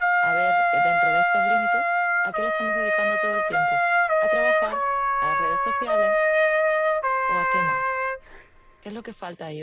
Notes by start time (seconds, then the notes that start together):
0.00 F5
2.33 D#5
3.52 F5
4.09 D#5
4.71 C#5
5.87 D#5
7.02 C5